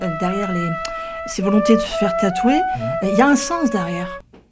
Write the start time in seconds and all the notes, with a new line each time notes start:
0.00 E5
1.40 D5
1.89 E5
2.30 F#5
2.79 E5
3.02 D5
3.29 C#5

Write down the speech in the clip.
euh, derrière les, ces volontés de se faire tatouer, mmh. il y a un sens derrière.